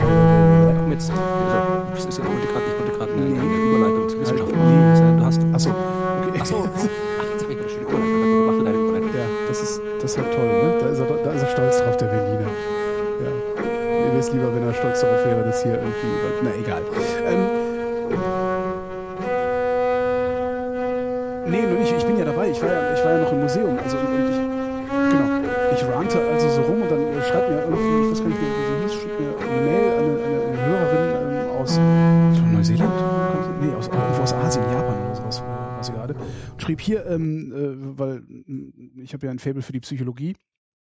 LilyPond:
\new Staff \with { instrumentName = "double bass" } { \time 4/4 \tempo 4 = 53 e4 fis4 gis4 a4 | e4 fis4 gis4 a4 | gis4 ais4 b4 gis4 | ais4 b4 gis4 ais4 |
fis4 b2 ais4 | b4 c'4 cis'8 b8 ais4 | b8 a8 gis4 ais4 b4 | e4 fis4 b,2 | }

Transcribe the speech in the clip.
Ja, jetzt, also, ich wollte gerade, ich wollte gerade eine, Nee. eine Überleitung zur Wissenschaft Halt, machen. nee. Ja- Du hast doch, Ach so, okay. ach so, ach, jetzt habe ich mal eine schöne Überleitung. Na gut, dann mach du deine Überleitung. Ja, das ist das ist halt toll, ne? Da ist er da ist er stolz drauf, der Berliner. Ja. Mir wäre es lieber, wenn er stolz darauf wäre, dass hier irgendwie, na egal. Ähm, nee, noch nicht. Ich bin ja dabei. Ich war ja, ich war ja noch im Museum. Also und, und ich, genau. Ich rante also so rum und dann äh, schreibt mir irgendwie, ich weiß gar nicht mehr, wie sie hieß, schrieb mir eine Mail, eine eine, eine Hörerin ähm, aus, ich glaube Neuseeland oder wo kam sie? Nee, aus irgendwo aus Asien, Japan oder sowas, äh, war sie gerade. Und schrieb hier, ähm, äh, weil mh, ich habe ja ein Faible für die Psychologie.